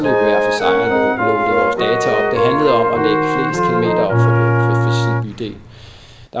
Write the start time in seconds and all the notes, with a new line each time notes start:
0.00 G#3 D#4 C5 G#5
0.58 A#3 C#4 A#4 F#5
0.88 C4 D#4
1.17 C#4 F4 G#4 F5
1.48 A#3 C#5
1.74 F#3 F#4 A#4 D#5
2.04 G#3
2.34 A#3 F4 C#5
2.66 C5
2.94 D#3 F#4
3.51 F3 F4 A4
3.84 D#4
4.08 A#2 C#4 F4 A#4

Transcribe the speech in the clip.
løb vi hver for sig og loadede vores data op. Det handlede om at lægge flest kilometer op for, for, for sin bydel der